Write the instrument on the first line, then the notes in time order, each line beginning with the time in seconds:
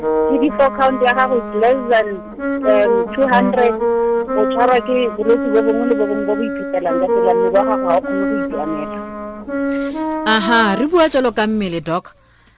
bassoon
0.00 D#3
0.47 G#3
2.37 C#4
2.61 C4
2.83 A#3
3.05 G#3
3.29 G3
3.54 A3
3.78 A#3
4.26 C4
4.72 G#3
5.19 C#4
6.86 C4
7.06 A#3
7.52 C4
8.02 C#4
8.50 G#3
9.46 C#4
9.92 D#4
10.39 E4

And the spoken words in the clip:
Cd4 count ya gago is less than um, 200 o tshwarwa ke bolwetse bo bongwe le bo bongwe bo bo iphetelang ka tsela mmele wa gago ga o kgone go itwanela. Aha re bua jalo ka mmele doc